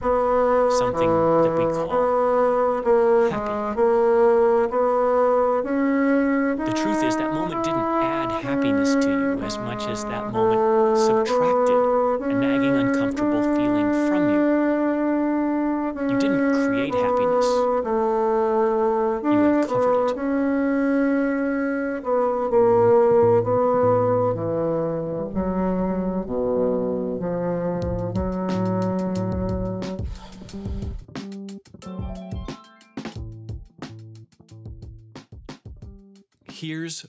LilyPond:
\new Staff \with { instrumentName = "bassoon" } { \time 4/4 \tempo 4 = 64 b4 e4 b4 ais8 gis8 | ais4 b4 cis'4 dis'4 | e'4 cis'4 gis4 a4 | b4 cis'4 d'2~ |
d'4 cis'4 b4 a4~ | a8 d'8 b8 cis'2 b8 | ais4 b4 e4 fis4 | b,4 f4 fis2 | }